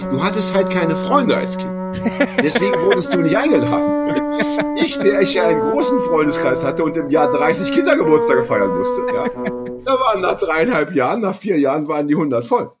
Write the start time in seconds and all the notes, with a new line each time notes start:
0.00 F#3
2.57 B3
3.01 C#4
3.44 D4
4.89 C#4
5.33 A3
5.77 B3
6.20 E3
7.13 B3
7.56 C#4
8.01 A#3
8.47 B3
9.33 B2